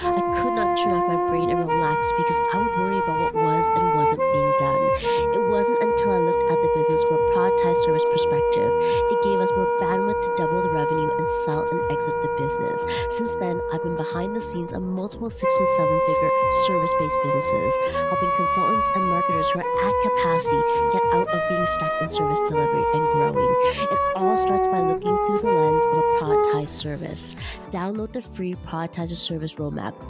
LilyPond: \new Staff \with { instrumentName = "saxophone" } { \time 4/4 \tempo 4 = 72 f'2 ais'2 | a'4 c''4 ais'2~ | ais'1~ | ais'1~ |
ais'2~ ais'8 c''4.~ | c''4. cis''2 b'8~ | b'8 ais'4 dis''4 gis'8 ais'4 | b'8 cis''8 fis'4 gis'8 ais'4 gis'8 | }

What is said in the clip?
I could not turn off my brain and relax because I would worry about what was and wasn't being done. It wasn't until I looked at the business from a productized service perspective, it gave us more bandwidth to double the revenue and sell and exit the business. Since then, I've been behind the scenes of multiple six and seven figure service based businesses, helping consultants and marketers who are at capacity get out of being stuck in service delivery and growing. It all starts by looking through the lens of a productized service. Download the free productized service roadmap.